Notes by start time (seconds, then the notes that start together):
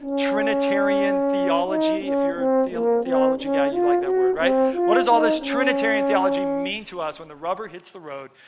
0.00 C#4
1.65 D#4
2.00 C#4
2.35 C4
2.71 A#3
3.04 C4
3.38 C#4
3.72 F4
4.02 F#4
4.39 C4
4.73 F4
5.07 D#4
5.39 C#4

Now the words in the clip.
Trinitarian theology, if you're a the- theology guy, you like that word, right? What does all this Trinitarian theology mean to us when the rubber hits the road